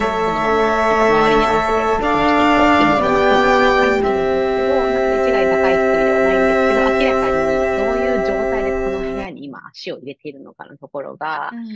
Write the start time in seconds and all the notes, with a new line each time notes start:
0.00 A3 A4 C#5 E5
2.00 D4 D5 F5
2.99 B3 G4 G5
3.99 C4 C5 E5